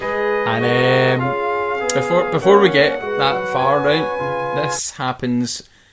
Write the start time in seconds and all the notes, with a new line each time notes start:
0.00 G#3 G#4 B4 D#5
0.59 F#4 A#4
1.18 C#4 F4 G#4 F5
1.79 B3 G#4
2.40 A#3 C#4 C#5 F#5
3.00 G#3 F#4 B4
3.31 F#3
3.58 C#4 G#5
4.19 C#3 F4